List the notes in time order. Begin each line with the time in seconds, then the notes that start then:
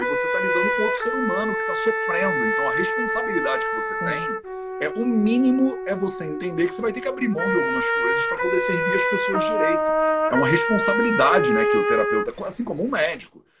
0.00 B4
1.00 A4
4.43 F#4
7.37 A#4
8.37 B4
9.34 D#4
10.34 A#4
11.30 G#4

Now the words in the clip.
E você está lidando com outro ser humano que está sofrendo. Então, a responsabilidade que você tem é o mínimo é você entender que você vai ter que abrir mão de algumas coisas para poder servir as pessoas direito. É uma responsabilidade, né, que o terapeuta, assim como um médico.